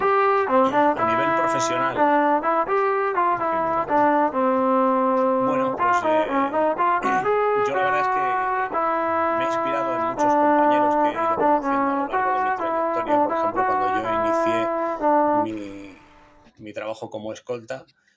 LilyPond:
\new Staff \with { instrumentName = "trombone" } { \time 4/4 \tempo 4 = 124 g'4 c'8 d'8 e'2 | d'4 e'8 g'4 f'8 e'4 | d'4 c'2. | f'8 dis'8 cis'8 dis'8 f'8 fis'8 gis'4 |
fis'2 e'2~ | e'4 d'2 e'8 d'8 | cis'4 fis'4 e'4 d'8 e'8 | fis'4 e'2 d'4 | }